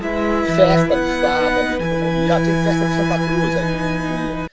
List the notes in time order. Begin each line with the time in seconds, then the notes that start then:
0.00 G#3 E4 B4 E5
0.48 E3
0.90 B3 F#5
1.35 D#4
1.79 E3 E4 G#5
3.58 D#4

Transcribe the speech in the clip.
festa no sábado, todo mundo ia. Tem festa do Santa Cruz, aí todo mundo ia.